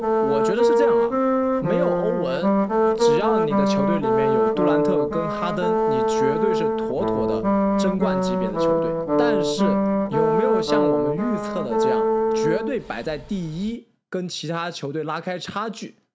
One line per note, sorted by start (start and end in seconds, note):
0.00 0.53 A3
0.56 1.09 A#3
1.09 1.62 C4
1.62 2.40 F3
2.40 2.67 G3
2.68 2.94 A3
2.98 3.20 A#3
3.20 3.46 A3
3.50 4.01 G3
4.01 4.54 A3
4.54 5.07 D3
5.10 5.59 G#3
5.59 6.92 A3
6.97 7.42 A2
7.42 7.95 G3
7.99 8.52 F#3
8.52 9.05 E3
9.06 9.56 D3
9.56 10.10 G3
10.11 10.64 A3
10.66 11.16 D3
11.16 11.68 G#3
11.68 12.74 A3